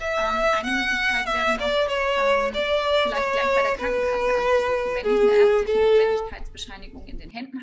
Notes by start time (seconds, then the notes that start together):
0.00 E5
0.63 F#5
1.26 E5
1.59 D5
1.88 C#5
2.53 D5
3.13 C#5
3.78 B4
5.02 G#4
5.66 A4